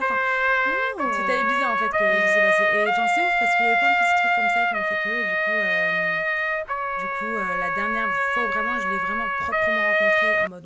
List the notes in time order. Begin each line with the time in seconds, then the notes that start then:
0.00 C5
0.98 C#5
1.92 D#5
2.85 F5
4.73 D#5
6.68 C#5
9.51 D#5